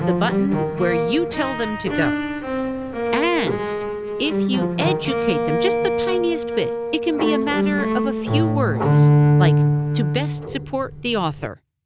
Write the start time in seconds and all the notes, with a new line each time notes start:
0.00 F3
0.29 G3
0.52 D#3
0.78 A#3
1.32 D#4
1.90 D4
2.42 C4
2.93 A#3
3.49 G#3
4.29 G3
4.54 F3
4.82 D#3
5.05 A#3
7.22 A3
7.53 G3
7.78 A3
8.27 A2
8.83 D3